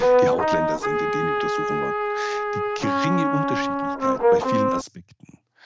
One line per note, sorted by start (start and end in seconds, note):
0.00 0.38 B3
0.39 0.79 D#4
0.82 2.81 G#4
2.81 3.99 C#4
3.99 4.19 C4
4.20 4.40 A#3
4.43 4.81 C4